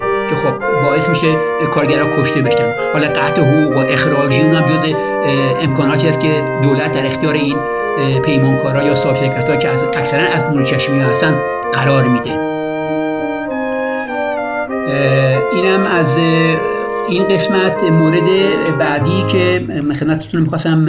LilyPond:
<<
  \new Staff \with { instrumentName = "trumpet" } { \time 4/4 \tempo 4 = 98 d''4 f''4 d''4 dis''4 | f''4 g''4 dis''8 d''8 dis''4 | d''4 c''2.~ | c''16 d''4 dis''4 f''4.~ f''16~ |
f''4~ f''16 dis''4.~ dis''16 d''4 | g''2 gis''4 g''8 f''8 | dis''4 f''8 dis''8 d''2 | dis''4 c''4 ais'4 gis'4 | }
  \new Staff \with { instrumentName = "horn" } { \time 4/4 ais'4 c''4 ais'2 | d''8 c''8 d''4 c''2 | b'4~ b'16 g'2~ g'8 a'16~ | a'16 ais'2 c''4 ais'8.~ |
ais'4~ ais'16 c''4.~ c''16 ais'4~ | ais'2 c''4 d''4 | c''2 ais'2~ | ais'4. gis'4 g'8 dis'4 | }
  \new Staff \with { instrumentName = "trombone" } { \time 4/4 g'4 f'2 g'4 | ais'8 gis'8 g'2 gis'8 f'8 | d'8. f'8 dis'2~ dis'8.~ | dis'16 f'4 dis'2~ dis'8 c'16~ |
c'16 d'4 g'8. f'2 | dis'2. d'4 | g'4 f'2. | dis'2 cis'4 c'4 | }
  \new Staff \with { instrumentName = "tuba" } { \time 4/4 g4 a4 ais4 dis4 | ais4 b4 c'4 f4 | g4~ g16 c2 c'8.~ | c'16 ais8 gis8 g4 gis4 ais8.~ |
ais2 a4 ais4 | dis4 dis'8 d'8 c'4 b4 | c'8 ais8 a4 ais4 gis4 | g4 gis4 dis4 gis,4 | }
>>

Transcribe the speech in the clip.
که خب باعث میشه کارگرها کشته بشن. حالا قطع حقوق و اخراجی اون هم جز امکاناتی است که دولت در اختیار این پیمانکارا یا صاحب شرکت ها که اکثرا از نور چشمی هستن قرار میده. اینم از این قسمت مورد بعدی که خدمتتون می‌خواستم